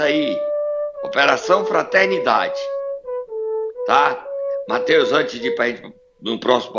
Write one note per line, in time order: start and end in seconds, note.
0.00 0.94 D5
0.94 1.17 C#5
1.18 1.40 B4
1.40 1.86 A4
1.86 2.31 B4
2.31 3.01 C#5
3.04 3.27 B4
3.27 3.74 A4
3.75 4.21 B4
4.22 4.66 C#5
4.66 5.37 B4
5.39 5.63 A#4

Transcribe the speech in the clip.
aí. Operação Fraternidade. Tá? Mateus, antes de ir para no próximo